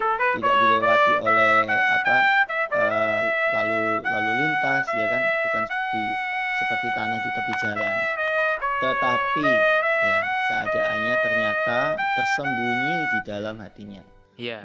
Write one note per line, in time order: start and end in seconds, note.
0.00 0.18 A4
0.18 0.39 B4
0.42 0.81 C#5
0.81 1.22 D5
1.25 1.66 E5
1.67 2.04 F#5
2.04 2.45 G5
2.48 2.69 E5
2.70 2.90 D5
2.90 4.03 E5
4.03 4.86 F#5
4.86 5.69 E5
5.69 7.75 F#5
7.75 8.16 E5
8.16 8.58 D#5
8.61 9.43 C#5
9.43 9.82 D#5
9.82 10.22 E5
10.22 10.63 F#5
10.65 11.97 D#5
11.97 12.39 G5
12.43 13.26 F#5